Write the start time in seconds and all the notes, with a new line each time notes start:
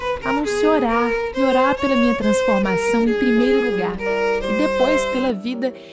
0.00 B4
0.21 A#4
0.44 G#4
0.88 A#4
1.34 C5
1.77 C#5
2.21 C5
2.63 A#4
3.06 G#4
3.98 A#4
4.41 C5